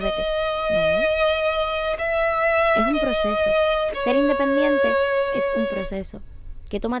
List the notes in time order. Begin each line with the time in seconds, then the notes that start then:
0.00 D#5
1.98 E5
2.93 D#5
3.93 C#5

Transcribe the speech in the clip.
vete. No. Es un proceso. Ser independiente es un proceso que toma